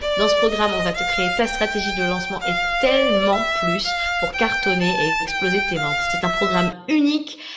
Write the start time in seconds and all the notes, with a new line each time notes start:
0.01 D5
0.48 D#5
0.94 F5
1.43 G5
2.40 F5
2.86 D5
3.32 E5
3.84 F5
4.33 G5
4.80 A5
5.26 G5
5.75 F5
6.22 E5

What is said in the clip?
Dans ce programme, on va te créer ta stratégie de lancement et tellement plus pour cartonner et exploser tes ventes. C'est un programme unique